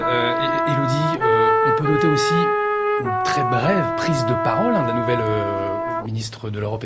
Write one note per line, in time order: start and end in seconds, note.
0.00 1.20 E4
1.20 1.80 A4
1.83 3.04 G#4
3.04 3.62 F#4
3.62 6.05 E4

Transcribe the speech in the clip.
Euh, Elodie, euh, on peut noter aussi une très brève prise de parole hein, de la nouvelle euh, ministre de l'Europe et